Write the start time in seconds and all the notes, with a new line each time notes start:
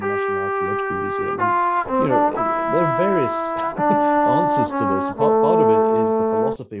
0.01 G4
1.38 F4
1.88 C4
2.09 D4
2.35 E4
3.76 D4
4.69 C#4
5.15 A3